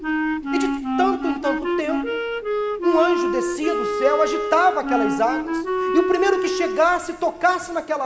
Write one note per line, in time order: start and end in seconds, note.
0.00 0.40 D#4
0.41 0.80 C#4
0.80 1.18 C4
1.18 1.38 C#4
1.40 1.60 D#4
1.61 1.81 F4
1.84 2.03 C#4
2.03 2.42 A#4
2.42 2.79 G#4
2.79 3.59 F4
3.60 4.81 G#4
4.81 5.21 C#4
5.22 5.43 D#4
5.43 5.63 E4
5.63 6.84 F#4